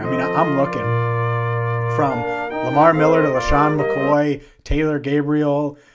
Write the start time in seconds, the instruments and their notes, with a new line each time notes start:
0.00 tuba F3, trombone C4, horn A4, trumpet D#5
0.43 trombone F4
0.64 horn A#4, trumpet D5
0.82 tuba A#2
2.08 tuba A#3, trombone D4, trumpet F5
2.50 tuba D#4, trombone D#4, trumpet G5
2.71 trombone D4
2.91 tuba A3, trombone C4, horn C5, trumpet F5
3.13 trumpet D#5
3.33 tuba A#3, trombone F4, horn A#4, trumpet D5
3.54 tuba G#3
3.74 tuba G3, trombone A#3, trumpet D#5
3.98 trombone C4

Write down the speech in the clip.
I mean, I, I'm looking from Lamar Miller to LeSean McCoy, Taylor Gabriel,